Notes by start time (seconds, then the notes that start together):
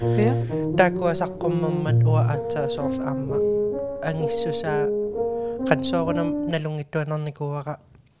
0.00 A#2
0.49 D#3
0.72 F3
0.93 F#3
1.40 F3
1.86 A#2
2.32 A#3
2.79 C4
3.28 G#3
3.71 C#4
4.20 A#3
4.65 G#3
5.14 A#3
5.58 C4
6.06 D4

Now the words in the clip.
я Taakkua saqqummermat ua aatsaasoorl aamma angissusaa qansoorunam nalungittuanernikuara